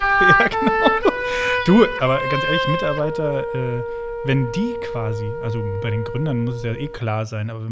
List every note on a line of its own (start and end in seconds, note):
0.00 0.49 G4
0.51 1.01 A4
1.01 2.01 B4
2.03 3.01 C5
3.01 6.98 A#4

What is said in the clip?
ja, genau. Du, aber ganz ehrlich, Mitarbeiter, äh, wenn die quasi, also bei den Gründern muss es ja eh klar sein, aber wenn